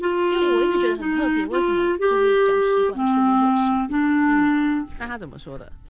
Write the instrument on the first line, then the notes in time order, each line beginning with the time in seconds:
clarinet
0.00 F4
0.98 D#4
1.50 F4
1.98 G4
2.93 C4
3.89 D4